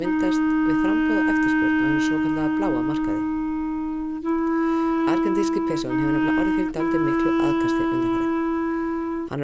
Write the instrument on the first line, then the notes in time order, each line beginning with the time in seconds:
clarinet
0.00 D#4
4.21 E4
5.85 D#4
6.76 E4